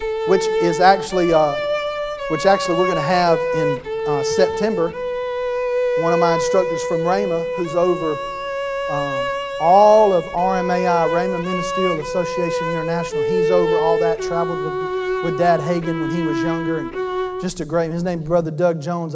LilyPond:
\new Staff \with { instrumentName = "violin" } { \time 4/4 \tempo 4 = 110 a'2 d''2 | cis''2 b'4 a'4~ | a'4 b'2.~ | b'2 cis''2~ |
cis''2. b'4~ | b'4 cis''4 b'2 | a'2 fis'2~ | fis'4 e'2 fis'4 | }